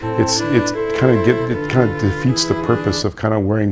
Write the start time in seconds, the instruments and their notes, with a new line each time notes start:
0.01 tuba A2, cello C4, viola E4, flute A4
0.36 cello D4, flute B4
0.72 tuba A3, cello E4, viola A4, flute C5
1.52 tuba D3, cello F4, flute B4
2.26 tuba E3, cello E4, viola G#4
2.64 cello D4